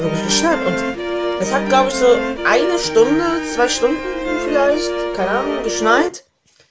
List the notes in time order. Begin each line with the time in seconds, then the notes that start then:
0.00 G3 D#4 A#4 D#5
0.25 D4 G5
0.47 A3 C4 C5 F5
0.94 A#3 F4 A#4 D5
1.41 G3 D#4 D#5
1.65 D4 G5
1.88 A3 C4 C5 F5
2.35 A#3 F4 A#4 D5
2.83 D#3 D#4 G5
3.29 D#4
3.53 D4
3.73 C4 C5
3.99 A#3
4.24 A3 F4 F5
4.46 D#5
4.69 A#3 A#4 D5
5.17 G3 G4 D#5
5.41 A3
5.63 A#3 F4 D5
5.89 A4